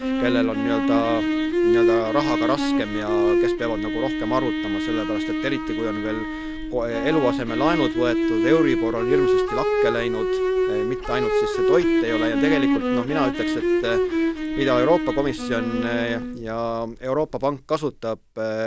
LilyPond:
\new Staff \with { instrumentName = "viola" } { \time 4/4 \tempo 4 = 117 c'4 cis'4 dis'4 f'4 | dis'4 cis'8 dis'8 f'4 dis'4~ | dis'1~ | dis'4. cis'4 dis'4 e'8~ |
e'4. fis'4 gis'4 fis'8~ | fis'4. gis'4 fis'8 e'8 dis'8 | cis'4 b8 cis'8 dis'8 f'8 fis'8 e'8 | dis'2 b2 | }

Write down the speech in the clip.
kellel on nii-öelda nii-öelda rahaga raskem ja kes peavad nagu rohkem arvutama, sellepärast et eriti, kui on veel eluasemelaenud võetud, Euribor on hirmsasti lakke läinud, eh, mitte ainult siis see toit ei ole ja tegelikult no mina ütleks, et eh, mida Euroopa Komisjon eh, ja Euroopa Pank kasutab